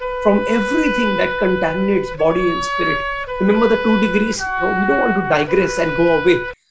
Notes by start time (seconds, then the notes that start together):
0.00 B4
2.18 C#5
3.27 B4
4.37 F#4
5.46 B4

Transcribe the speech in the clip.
from everything that contaminates body and spirit. Remember the two degrees? You know, we don't want to digress and go away